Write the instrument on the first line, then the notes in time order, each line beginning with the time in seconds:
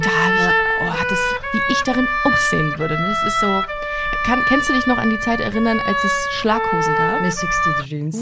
oboe
0.00 A4
0.93 B4
1.42 C#5
1.85 D5
2.79 E5
3.67 D5
5.53 C#5
6.47 A4
7.36 D5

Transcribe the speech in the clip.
Da habe ich, oh, das, wie ich darin aussehen würde. Das ist so. Kann, kennst du dich noch an die Zeit erinnern, als es Schlaghosen gab? Miss 60 Jeans.